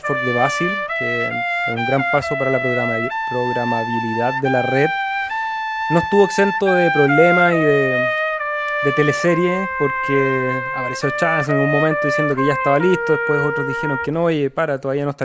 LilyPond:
\new Staff \with { instrumentName = "trumpet" } { \time 4/4 \tempo 4 = 136 d''2 e''4 f''4 | g''8 f''8 e''2 a''4~ | a''2 g''2 | a''2. g''4 |
f''4 dis''2 d''4~ | d''4 c''2.~ | c''4 d''4 dis''4 d''4 | c''4 ais'2. | }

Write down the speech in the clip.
fork de Basil, que es un gran paso para la programabilidad de la red. No estuvo exento de problemas y de teleserie porque apareció Charles en un momento diciendo que ya estaba listo, después otros dijeron que no, oye, para, todavía no está